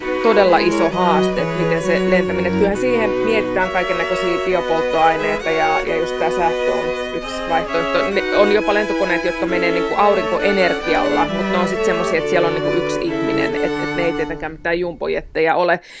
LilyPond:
<<
  \new Staff \with { instrumentName = "violin" } { \time 4/4 \tempo 4 = 133 b'4. cis''8 dis''4 cis''4~ | cis''2 b'2 | e''2 dis''4. e''8 | fis''4 dis''2.~ |
dis''4 e''4 fis''4 gis''4~ | gis''4 e''2 fis''4 | g''8 fis''8 e''2 d''4~ | d''4 e''4 fis''2 | }
  \new Staff \with { instrumentName = "violin" } { \time 4/4 fis'4 gis'8 ais'8 b'2~ | b'4 ais'4 fis'2 | cis''2 b'2 | cis''4 b'2. |
dis''4 cis''4 b'2~ | b'4 a'4 cis''4 d''4~ | d''2 cis''4 a'4 | b'4 a'2. | }
  \new Staff \with { instrumentName = "viola" } { \time 4/4 dis'4 e'4 fis'4 gis'4 | fis'4. e'8 dis'2 | fis'2. gis'4 | fis'1 |
gis'2 fis'4 e'4~ | e'2 a'2 | d'4 b'4 a'8 g'8 fis'4~ | fis'4 e'4 d'2 | }
  \new Staff \with { instrumentName = "cello" } { \time 4/4 b8 ais8 gis4 fis4 e4 | fis4 fis,4 b,2 | ais2 b4 ais8 gis8 | ais4 b2. |
c'4 cis'4 dis'4 e'4~ | e'4 cis'4 a4 d'8 cis'8 | b8 a8 g4 a4 d4~ | d4 cis4 d2 | }
>>